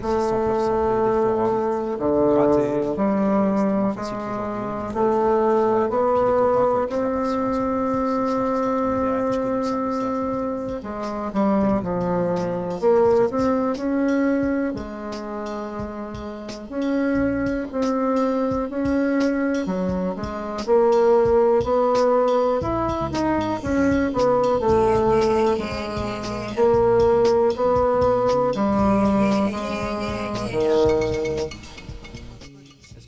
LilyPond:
\new Staff \with { instrumentName = "bassoon" } { \time 4/4 \tempo 4 = 61 a2 d4 g4 | gis4 a4 b4 c'4~ | c'2. gis8 g8 | f4 ais8 c'8 cis'4 gis4~ |
gis4 cis'4 c'4 cis'4 | fis8 gis8 ais4 b4 e'8 dis'8 | cis'8 b8 a4 gis4 ais4 | b4 g4 gis4 dis4 | }